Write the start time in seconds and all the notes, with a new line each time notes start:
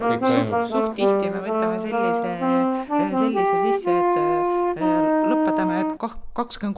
0.00 A#3
0.20 C4
0.49 A#3
0.69 A3
0.96 G3
1.44 A3
1.89 A#3
2.38 C4
2.87 D4
3.10 C4
3.32 G4
3.80 F4
4.76 D#4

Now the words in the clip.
kõik toimub. suht tihti me võtame sellise, sellise sisse, et äh, lõpetame kakskümmend